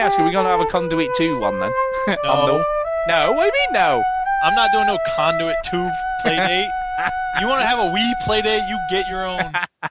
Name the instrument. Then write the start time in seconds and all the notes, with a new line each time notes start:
flute
0.00 G4
0.35 A4
0.73 B4
1.40 C5
2.15 D5
2.84 E5
3.56 F#5
4.24 G5
4.92 E5
5.64 F#5